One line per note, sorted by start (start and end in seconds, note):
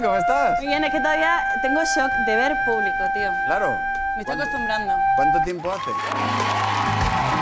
0.00 0.61 F5
0.64 4.24 G5
4.24 4.85 G#5
4.85 5.45 G5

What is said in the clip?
¿Cómo estás? Muy bien, es que todavía tengo shock de ver público, tío. Claro. Me estoy ¿Cuánto- acostumbrando. ¿Cuánto tiempo hace?